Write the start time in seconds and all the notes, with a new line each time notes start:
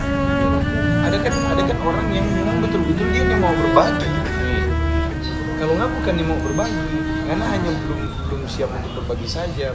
0.00 C#4
0.62 D4
1.28 C#4
1.69 E4
2.98 F#4
3.40 E4
3.81 D4
4.04 E4
4.27 F#4
4.68 E4
5.12 D#4